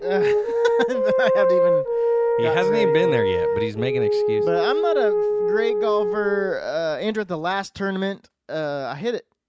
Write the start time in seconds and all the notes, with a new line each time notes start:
0.00 G#4
0.43 A#4
0.92 C5
1.85 A#4
3.75 G#4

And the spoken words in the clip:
I haven't even. He hasn't even been there yet, but he's making excuses. But I'm not a great golfer. Uh, Andrew, at the last tournament, uh, I hit it.